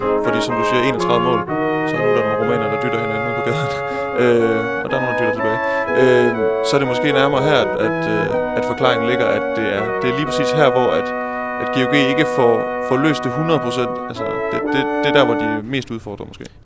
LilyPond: <<
  \new Staff \with { instrumentName = "trumpet" } { \time 4/4 \tempo 4 = 123 gis'8 ais'8 c''4 cis''4 dis''4~ | dis''4 f''2.~ | f''4 fis''4 gis''4 a''4 | gis''4 fis''2. |
gis''4 fis''2. | e''16 dis''16 e''8 dis''2.~ | dis''1~ | dis''4 e''4 fis''2 | }
  \new Staff \with { instrumentName = "horn" } { \time 4/4 dis'4 gis'2 ais'4 | c''4 cis''2.~ | cis''2 b'4 cis''4 | gis'4 cis''4 b'2~ |
b'2 cis''2 | ais'4 b'2.~ | b'1~ | b'4 a'2. | }
  \new Staff \with { instrumentName = "trombone" } { \time 4/4 c'8 cis'8 dis'4 f'4 fis'4 | gis'1~ | gis'4 cis'4 dis'4 e'4~ | e'2 dis'8 cis'8 dis'4 |
e'4 dis'4 cis'2 | fis'1~ | fis'1~ | fis'4 e'4 d'2 | }
  \new Staff \with { instrumentName = "tuba" } { \time 4/4 gis2 f4 dis4 | gis4 cis2. | cis'8 b8 ais4 b4 cis'4 | b4 a4 b8 a8 gis8 fis8 |
e4 b4 ais2 | fis4 b2.~ | b1~ | b4 cis'4 d'2 | }
>>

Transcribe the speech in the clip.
fordi som du siger, 31 mål, så er nu der nogle romaner, der dytter hinanden ude på gaden, øh, og der er nogen, der dytter tilbage. Øh, så er det måske nærmere her, at, at, øh, at forklaringen ligger, at det er, det er lige præcis her, hvor at, at GOG ikke får, får løst det 100%. Altså, det, det, det er der, hvor de er mest udfordret måske.